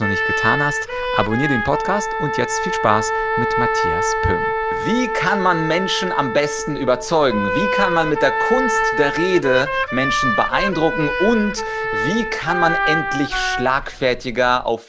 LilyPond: \new Staff \with { instrumentName = "oboe" } { \time 4/4 \tempo 4 = 140 a'2 b'4 gis'4 | a'1~ | a'1~ | a'1~ |
a'4 b'2 a'4~ | a'2 b'8 c''8 d''4~ | d''8 c''8 b'2 a'4~ | a'4 g'2 fis'4 | }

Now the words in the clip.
noch nicht getan hast, abonniere den Podcast und jetzt viel Spaß mit Matthias Pöhm. Wie kann man Menschen am besten überzeugen? Wie kann man mit der Kunst der Rede Menschen beeindrucken? Und wie kann man endlich schlagfertiger auf